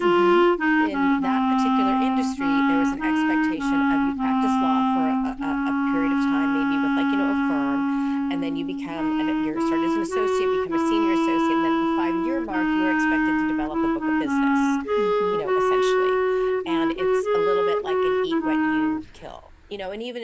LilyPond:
\new Staff \with { instrumentName = "clarinet" } { \time 4/4 \tempo 4 = 101 f'4 dis'8 cis'8 c'2 | cis'4 dis'4 cis'4 c'4~ | c'4 cis'2.~ | cis'2. dis'4 |
e'4 fis'4 e'2~ | e'4 dis'2 e'8 dis'8 | cis'4 gis'4 fis'2 | e'8 fis'8 gis'4 fis'8. e'16 dis'4 | }